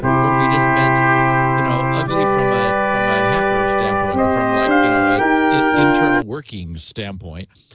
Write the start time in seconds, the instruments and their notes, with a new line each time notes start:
0.00 tuba C3, saxophone E4, oboe G4, trumpet C5
2.06 tuba G3, saxophone G4, oboe B4, trumpet D5
4.12 tuba C4, oboe C5, trumpet D#5
4.65 tuba D4, trumpet F5
5.17 tuba D#4, oboe A#4, trumpet G5
5.71 tuba D4, saxophone F4